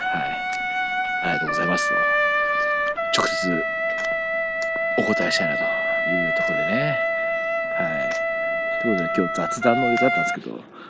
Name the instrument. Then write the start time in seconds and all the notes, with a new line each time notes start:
trumpet
0.00 F#5
1.46 D5
2.96 E5
9.61 F5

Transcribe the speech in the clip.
はい。ありがとうございますと。直接お答えしたいなというところでね。はい。ということで今日雑談の予定だったんですけど